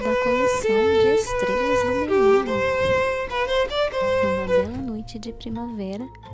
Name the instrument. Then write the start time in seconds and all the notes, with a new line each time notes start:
violin
0.00 B4
0.62 A4
1.25 B4
2.08 G4
2.46 C5
3.29 B4
3.47 C5
3.69 D5
3.91 C5
4.47 B4